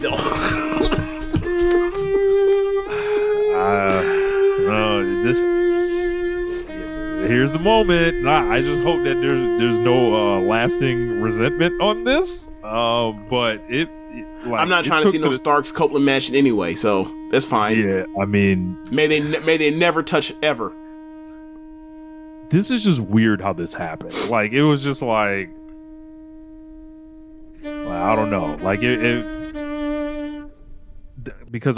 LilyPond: \new Staff \with { instrumentName = "viola" } { \time 4/4 \tempo 4 = 63 dis'4. f'8 g'4 gis'4 | g'4 f'2 dis'4 | f'1~ | f'4 dis'2.~ |
dis'1~ | dis'1~ | dis'1~ | dis'4 d'4 dis'4 d'4 | }